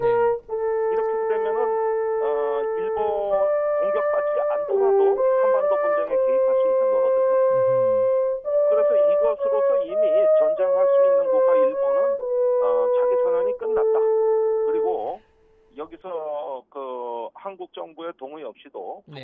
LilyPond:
\new Staff \with { instrumentName = "horn" } { \time 4/4 \tempo 4 = 128 ais'4 a'2.~ | a'2. d''4~ | d''2 g'4 c''4 | d''4 c''2.~ |
c''2 d''2 | cis''4 dis''4. cis''4. | c''4 cis''4 b'2~ | b'4 a'2. | }